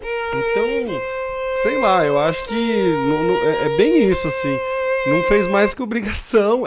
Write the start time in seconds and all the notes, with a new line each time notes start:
0.02 A#4
0.87 C5
2.47 A#4
4.09 C5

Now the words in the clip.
Então, sei lá, eu acho que não, não, é, é bem isso, assim não fez mais que obrigação.